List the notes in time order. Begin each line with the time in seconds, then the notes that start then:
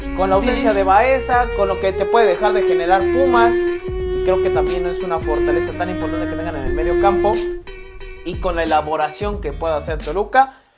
0.00 C#4
0.94 A#4
1.90 G#4
2.39 F#4
2.84 F4
3.79 F#4
5.23 F4
5.72 D#4
6.66 F4